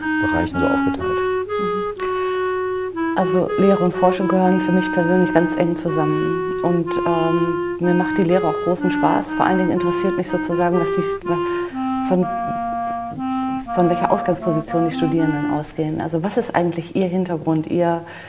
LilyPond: \new Staff \with { instrumentName = "clarinet" } { \time 4/4 \tempo 4 = 123 dis'4 cis'4 fis'4 gis'4 | fis'2 e'8 fis'8 gis'4 | fis'8 e'8 dis'2. | fis'2 f'2 |
dis'4 gis'4 d'4 dis'4 | f'4 dis'8 f'8 g'4 f'4 | c'4 ais2 c'4 | ais4. a8 ais8 c'8 d'4 | }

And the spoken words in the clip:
Bereichen so aufgeteilt? Mhm. Also Lehre und Forschung gehören für mich persönlich ganz eng zusammen. Und ähm, mir macht die Lehre auch großen Spaß. Vor allen Dingen interessiert mich sozusagen, was die, von, von welcher Ausgangsposition die Studierenden ausgehen. Also was ist eigentlich ihr Hintergrund, ihr